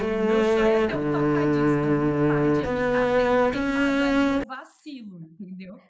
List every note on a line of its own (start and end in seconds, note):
0.00 0.88 A3
0.92 2.64 D3
2.64 3.52 B3
3.53 4.41 C#4